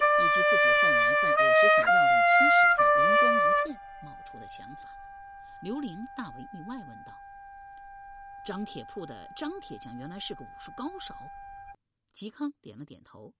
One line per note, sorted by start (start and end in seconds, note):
0.00 1.36 D5
1.36 1.82 D#5
1.85 2.77 F5
2.77 3.67 D5
3.67 11.75 G5